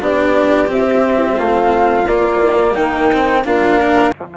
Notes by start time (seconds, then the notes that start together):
0.00 B3 D4 G4 D5
0.66 C4 E5
1.35 A3 F4 F5
2.06 A#3 D5
2.74 D#3 D#4 G5
3.12 C4
3.44 A#3 D4 F4 F5
3.79 A#4